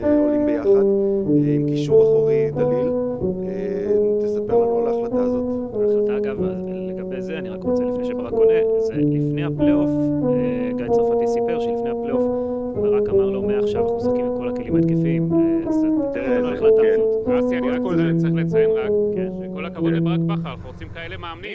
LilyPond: \new Staff \with { instrumentName = "tuba" } { \time 4/4 \tempo 4 = 94 d'4 g4 d4 a4 | b4 fis4 gis4 ais4 | b4 gis4 fis2 | b4 a4 d4 d'4 |
b4 ais2 b4 | gis8 g8 gis8 ais8 b4 e4 | e'8 dis'8 cis'8 b8 a4 b4 | e4 a8 gis8 fis4 e4 | }